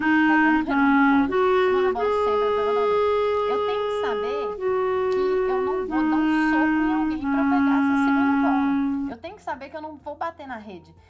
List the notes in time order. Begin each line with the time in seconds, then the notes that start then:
0.00 D#4
0.67 C#4
1.28 F#4
1.96 G#4
4.57 F#4
5.88 D#4
7.19 C#4